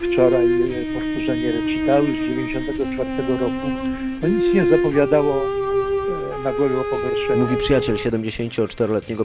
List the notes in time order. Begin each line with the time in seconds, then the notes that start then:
0.00 F4
0.69 D#4
2.80 C4
4.21 F4
4.93 G4
6.30 G#4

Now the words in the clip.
Wczoraj e, powtórzenie recitały z 94 roku. No nic nie zapowiadało nagłego pogorszenia. Mówi przyjaciel 74-letniego